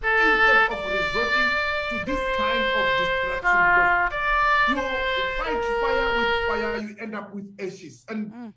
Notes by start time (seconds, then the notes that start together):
0.02 A4
0.70 D5
2.06 C5
3.42 F4
4.10 D5
4.76 C5
5.45 A#4